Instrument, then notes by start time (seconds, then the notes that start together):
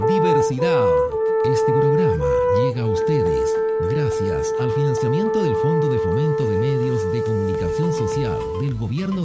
horn
0.00 A4
0.58 B4
1.09 A4
2.19 B4
2.75 A4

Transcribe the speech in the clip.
Diversidad. Este programa llega a ustedes gracias al financiamiento del Fondo de Fomento de Medios de Comunicación Social del Gobierno